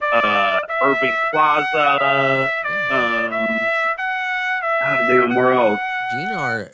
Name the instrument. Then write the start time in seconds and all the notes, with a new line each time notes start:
trumpet
0.01 D5
0.68 E5
1.32 F#5
1.97 E5
2.63 D5
3.31 E5
3.97 F#5
4.62 E5
5.29 F#5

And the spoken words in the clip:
uh, Irving Plaza, Yeah. um, God damn, where else? GNR